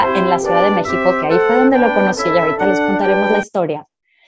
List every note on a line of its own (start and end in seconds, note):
0.00 0.43 C4
0.00 0.42 E4
0.00 0.86 G4
0.00 0.41 C5
0.43 0.86 B3
0.43 0.87 D4
0.43 0.83 D5
0.83 1.28 C4
0.83 1.29 G4
0.83 1.72 C5
0.83 1.27 E5
1.28 1.72 A3
1.28 1.72 A4
1.28 1.72 F#5
1.72 2.15 B3
1.72 2.16 D4
1.72 2.14 B4
1.72 2.16 G5
2.14 2.58 C#4
2.14 2.57 E4
2.14 3.00 A4
2.14 2.58 E5
2.57 3.43 D4
2.57 3.01 D4
2.57 3.02 F#5
3.01 3.43 G3
3.01 3.43 B4
3.01 3.43 G5